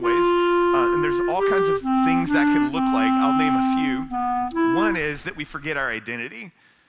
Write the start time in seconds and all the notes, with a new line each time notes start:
0.00 F4
1.36 G4
1.80 C4
2.25 D4
2.71 C4
4.07 B3
4.51 E4